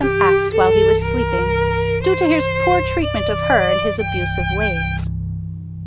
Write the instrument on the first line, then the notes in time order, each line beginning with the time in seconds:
violin
0.01 G4
0.51 A4
1.00 A#4
2.00 C5
3.01 D5
3.98 G5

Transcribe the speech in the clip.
an axe while he was sleeping, due to his poor treatment of her and his abusive ways.